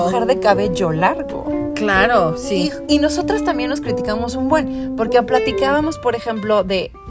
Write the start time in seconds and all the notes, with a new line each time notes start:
0.01 F#3
0.49 B3
0.96 C#4
1.44 D4
1.96 B3
2.42 C#4
2.87 D4
3.85 B3
4.32 C4
5.05 B3
5.28 A3
5.51 G3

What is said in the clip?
mujer de cabello largo. Claro, sí. Y, y nosotras también nos criticamos un buen, porque platicábamos, por ejemplo, de